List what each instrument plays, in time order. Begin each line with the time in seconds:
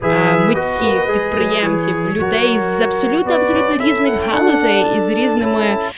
0.00 tuba E3, trombone G#4, horn B4, trumpet E5
0.53 tuba B3, trombone F#4, trumpet D#5
0.82 tuba A#3
1.06 tuba G#3, trombone G#4
1.35 tuba F#3
1.61 tuba E3, trumpet C#5
2.18 tuba F#3, trombone F#4, horn A#4
3.23 tuba B3, horn B4, trumpet D5
3.52 tuba C#4
3.78 trombone E4, horn A4, trumpet E5
4.06 trumpet F#5
4.21 trumpet G5
4.31 trombone D4, tuba D4, trumpet F#5
4.83 trumpet A5
5.40 tuba C#4, trombone E4